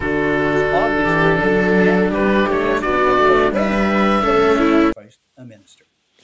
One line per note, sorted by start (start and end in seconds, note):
0.00 1.04 D3
0.00 4.22 D4
0.00 1.04 F#4
0.00 2.11 A4
1.04 1.40 E3
1.04 1.39 G4
1.41 2.10 F#3
1.41 2.10 A4
2.10 2.46 G3
2.10 2.80 G4
2.10 2.49 B4
2.48 2.83 A3
2.48 2.81 C#5
2.81 3.18 B3
2.81 3.53 F#4
2.81 3.52 D5
3.18 3.51 A3
3.51 4.22 G3
3.51 4.22 B4
3.51 4.92 E5
4.22 4.92 A3
4.22 4.92 C#4
4.22 4.58 A4
4.58 4.92 E4